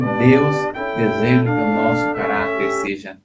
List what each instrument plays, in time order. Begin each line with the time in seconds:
0.00 tuba B3, trombone D4, horn G4, trumpet D5
0.73 tuba C#4, trombone E4, horn A4, trumpet G5
1.45 trombone D4, tuba D4, trumpet F5
2.14 tuba A3, trombone C#4, trumpet E5
2.53 horn G4